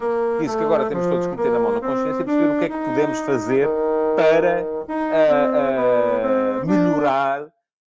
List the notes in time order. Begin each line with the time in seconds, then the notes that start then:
0.00 A#3
0.46 A3
0.92 F3
1.36 A#3
1.81 C4
2.26 D4
2.68 D#4
3.60 D#3
4.87 D#4
5.28 C4
5.75 B3
6.21 C4
6.65 D4